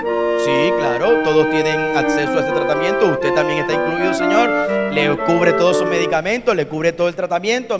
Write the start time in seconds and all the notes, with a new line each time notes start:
0.00 A#3 F4 D5 A#5
1.00 D#3 D#4 A#4 G5
1.46 D#4
2.00 D4
2.23 C4 C5
2.46 B3 F4
2.69 E4 G4
3.20 F4 A5
3.67 B3 D5 G5
3.95 C#4 E4 E5
4.18 D4 F4 F5
4.40 A4 D5
4.66 G3 A#4 E5
4.91 E4 C#5 F5
5.03 B4 G5
5.15 A3 A4 C#5 E5
5.41 G4
5.64 D3 F#4 A4 D5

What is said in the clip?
Sí, claro, todos tienen acceso a ese tratamiento. Usted también está incluido, Señor. Le cubre todos sus medicamentos, le cubre todo el tratamiento.